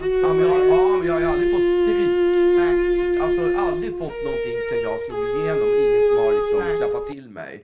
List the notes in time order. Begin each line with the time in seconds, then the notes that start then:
0.00 F#4
1.02 F4
4.09 A#4
5.09 G#4